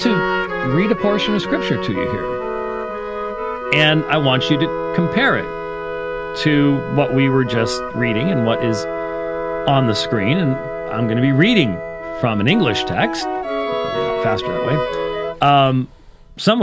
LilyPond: <<
  \new Staff \with { instrumentName = "flute" } { \time 4/4 \tempo 4 = 125 cis''1 | dis''1 | e''1~ | e''2.~ e''8 dis''8~ |
dis''8 e''2.~ e''8~ | e''1~ | e''2 fis''4 gis''8 fis''8 | e''2 dis''4 cis''8 dis''16 e''16 | }
  \new Staff \with { instrumentName = "oboe" } { \time 4/4 ais'4 gis'8 ais'8 b'4 ais'4 | b'1~ | b'1~ | b'1~ |
b'1~ | b'1~ | b'1 | cis''2 b'2 | }
  \new Staff \with { instrumentName = "clarinet" } { \time 4/4 fis'4 gis'4 fis'8 f'8 fis'4~ | fis'2 gis'4 a'8 fis'8 | gis'1~ | gis'2.~ gis'8 fis'8~ |
fis'8 gis'2.~ gis'8~ | gis'1~ | gis'2 fis'4 e'8 fis'8 | gis'4 fis'2 gis'4 | }
  \new Staff \with { instrumentName = "bassoon" } { \time 4/4 fis4 f4 cis4 fis4 | b4 a4 gis4 b4 | e1~ | e2~ e8 b4 b,8~ |
b,8 e2.~ e8~ | e1~ | e4 e'4 dis'4 e'8 dis'8 | cis'8 b8 ais4 b4 e4 | }
>>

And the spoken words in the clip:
to read a portion of scripture to you here. And I want you to compare it to what we were just reading and what is on the screen. And I'm going to be reading from an English text, read a lot faster that way, um, some